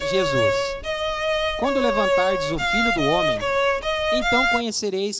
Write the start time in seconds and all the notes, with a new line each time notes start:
0.00 C#5
0.83 D#5
1.64 C#5
2.58 F5
2.97 D#5
3.40 C#5
3.82 D#5
4.21 F5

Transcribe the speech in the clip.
Jesus: Quando levantardes o filho do homem, então conhecereis